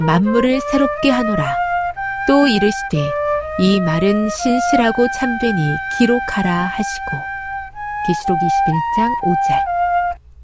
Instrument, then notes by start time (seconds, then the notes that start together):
flute
0.00 A#4
0.24 C5
0.51 D5
0.96 D#5
1.44 F5
1.95 G5
2.94 D5
3.40 D#5
4.38 F5
4.82 G5
7.73 G#5
8.23 G5
8.71 A#5
9.20 G5
9.65 F5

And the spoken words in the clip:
만물을 새롭게 하노라. 또 이르시되 이 말은 신실하고 참되니 기록하라 하시고 계시록 21장 5절